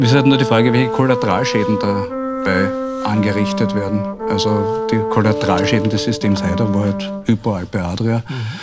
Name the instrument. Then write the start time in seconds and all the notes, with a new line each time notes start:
bassoon
0.00 A3
1.04 B3
2.07 C4
3.12 G3
4.18 A3
5.20 D3
6.19 G3